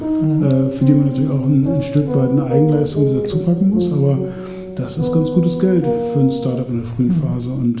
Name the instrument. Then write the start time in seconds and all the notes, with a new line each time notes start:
tuba
0.00 D#4
0.39 C#4
0.80 C4
1.65 C#4
2.07 B3
2.48 A#3
2.94 G#3
3.29 F#3
3.75 F3
4.15 F#3
4.98 B3
5.82 A#3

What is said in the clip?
mhm. äh, für die man natürlich auch ein, ein, Stück weit eine Eigenleistung mit dazu packen muss. Aber das ist ganz gutes Geld für ein Startup in der frühen mhm. Phase und